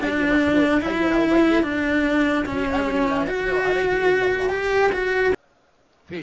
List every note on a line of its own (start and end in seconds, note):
0.00 0.81 D4
0.81 1.62 E4
1.62 2.44 D4
2.45 3.26 C#4
3.26 4.49 F#4
4.49 4.91 G4
4.92 5.33 F#4